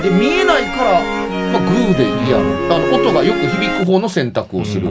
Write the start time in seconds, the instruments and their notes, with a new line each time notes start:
0.00 cello C#4, viola C#4, violin G#4 F5
0.34 cello C4
0.65 cello A#3, violin A#4
0.98 cello G#3
1.28 cello F#3, violin D#5
1.93 cello G#3, viola C4, violin G#4
2.24 violin C#5
2.57 cello C#3, viola F4
3.21 cello C#4, violin F5
3.49 cello C4, viola D#4